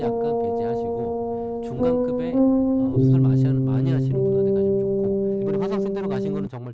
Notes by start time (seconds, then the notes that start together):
0.00 A#3
1.78 B3
2.32 C4
2.95 C3
4.11 G3